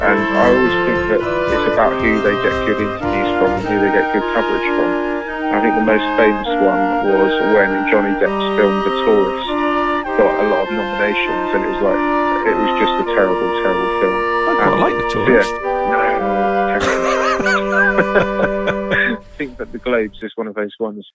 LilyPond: <<
  \new Staff \with { instrumentName = "flute" } { \time 4/4 \tempo 4 = 100 c''2 d''4 dis''4~ | dis''4 f''4 g''4 gis''4~ | gis''4 g''8. gis''4 f''4 g''16~ | g''4.~ g''16 ais''2~ ais''16~ |
ais''8. g''4 a''2 ais''16~ | ais''8. a''4 ais''2~ ais''16~ | ais''2 g''4 f''4 | dis''4 d''2. | }
  \new Staff \with { instrumentName = "oboe" } { \time 4/4 a'2 b'4 c''4~ | c''4 ais'2.~ | ais'4.~ ais'16 c''4 ais'4~ ais'16~ | ais'4.~ ais'16 dis''2 d''16~ |
d''8. c''2. d''16~ | d''8. dis''4 d''2~ d''16~ | d''2. b'4 | c''4 b'2. | }
  \new Staff \with { instrumentName = "clarinet" } { \time 4/4 e'4 f'2 g'4~ | g'4 f'4 dis'4 f'4~ | f'8. dis'2 d'4 dis'16~ | dis'8. d'4 g'2 f'16~ |
f'8. g'4 f'2~ f'16~ | f'1~ | f'2 g'2~ | g'1 | }
  \new Staff \with { instrumentName = "bassoon" } { \time 4/4 a8 g8 f4 e8 d8 c4 | c'4 d'4 dis'4.~ dis'16 d'16~ | d'8. dis'4 gis4 ais4 dis16~ | dis4.~ dis16 g4 c'4 d'16~ |
d'8. dis'4 f'4 dis'4 d'16~ | d'8. c'4 ais2~ ais16~ | ais2 b4 g4 | c'4 g2. | }
>>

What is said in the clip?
And I always think that it's about who they get good interviews from and who they get good coverage from. I think the most famous one was when Johnny Depp's film The Tourist got a lot of nominations, and it was like, it was just a terrible, terrible film. I quite Um, like the tourist. No, it's terrible. I think that the Globes is one of those ones.